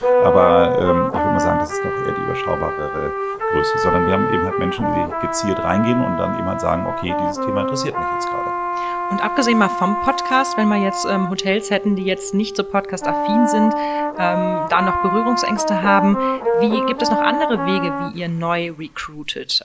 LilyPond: \new Staff \with { instrumentName = "trombone" } { \time 4/4 \tempo 4 = 106 b4. c'8 d'4 g'4~ | g'2 a'2 | g'8 d'8 e'2.~ | e'8 d'8 c'4 f'2~ |
f'1 | g'2. d'4~ | d'4 dis'4 f'4. dis'8 | d'8 c'8 ais8 c'8 d'4 cis'4 | }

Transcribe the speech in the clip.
aber ähm, ich würde mal sagen, das ist doch eher die überschaubarere Größe, sondern wir haben eben halt Menschen, die gezielt reingehen und dann eben halt sagen, okay, dieses Thema interessiert mich jetzt gerade. Und abgesehen mal vom Podcast, wenn wir jetzt ähm, Hotels hätten, die jetzt nicht so podcast-affin sind, ähm, da noch Berührungsängste haben, wie gibt es noch andere Wege, wie ihr neu recruitet?